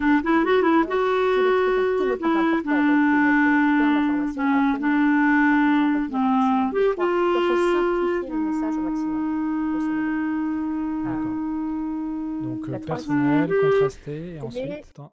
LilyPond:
\new Staff \with { instrumentName = "clarinet" } { \time 4/4 \tempo 4 = 138 d'8 e'8 fis'8 e'8 fis'2~ | fis'4 e'4 d'2~ | d'2 cis'4 d'4~ | d'2 c'4. g'8 |
f'2. dis'4~ | dis'1~ | dis'1~ | dis'2 d'4 g'4 | }